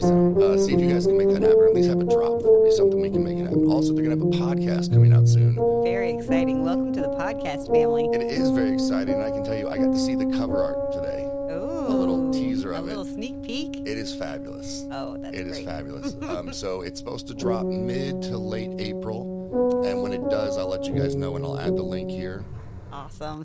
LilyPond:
\new Staff \with { instrumentName = "tuba" } { \time 4/4 \tempo 4 = 86 f8 g8 f8 g8 a8 f8 ais8 a8 | g8 f8 dis4 f4 ais,4 | ais4 c'4 cis'4 ais4 | c'4 cis'4 c'4 cis'4~ |
cis'4 c'4 cis'2~ | cis'1~ | cis'4 fis2. | b4 cis'4 cis4 fis4 | }